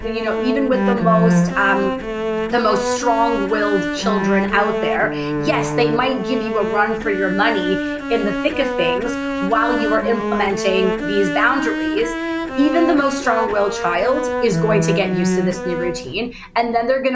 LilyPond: \new Staff \with { instrumentName = "cello" } { \time 4/4 \tempo 4 = 120 a4. g8 f4 c'4 | a4 b4 cis'4 d'4 | g4 a4 d2 | a2 d'2 |
cis'4 b4 cis'4 d'4 | gis4 a4 d'4 dis'4 | e'4 c'4 cis'8 b8 ais4 | b4 e4 fis4 b4 | }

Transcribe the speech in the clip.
you know, even with the most, um, the most strong willed children out there. Yes, they might give you a run for your money in the thick of things while you are implementing these boundaries even the most strong willed child is going to get used to this new routine and then they're going